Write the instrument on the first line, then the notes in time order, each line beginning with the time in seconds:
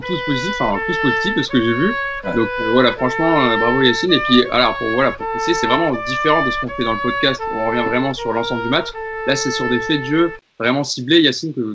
oboe
0.01 B4
0.73 A4
1.49 C#5
2.23 B4
2.97 A4
4.08 D5
4.43 C#5
5.19 A4
5.92 D5
6.67 C#5
7.39 A4
8.17 A#4
8.93 A4